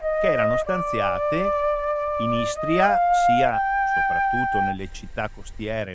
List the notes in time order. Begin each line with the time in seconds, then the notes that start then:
0.00 D#5
0.65 D5
2.54 D#5
2.86 F5
3.50 G5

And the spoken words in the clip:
che erano stanziate in Istria, sia soprattutto nelle città costiere,